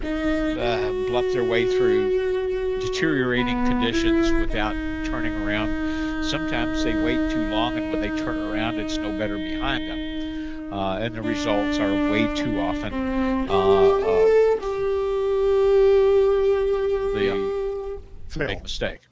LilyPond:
\new Staff \with { instrumentName = "viola" } { \time 4/4 \tempo 4 = 107 dis'4 fis'2.~ | fis'2 b4 e'4 | dis'1~ | dis'1~ |
dis'1 | d'2. c'4 | g'4 a'4 g'2~ | g'1 | }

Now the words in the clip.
uh, bluff their way through deteriorating conditions without turning around. Sometimes they wait too long, and when they turn around, it's no better behind them. Uh, and the results are way too often uh, uh, the Yeah. big mistake.